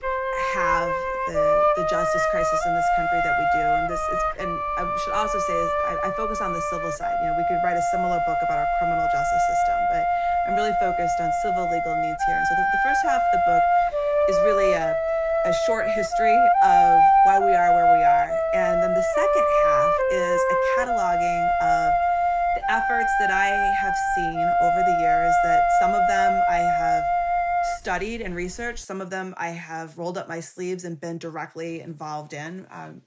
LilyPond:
\new Staff \with { instrumentName = "flute" } { \time 4/4 \tempo 4 = 69 c''4. d''8 dis''4 f''4~ | f''8 dis''8 d''2. | f''1~ | f''2 g''4 f''4 |
d''4 e''4. f''8 g''4 | f''4 e''4 d''4 c''4 | f''2 g''2 | f''1 | }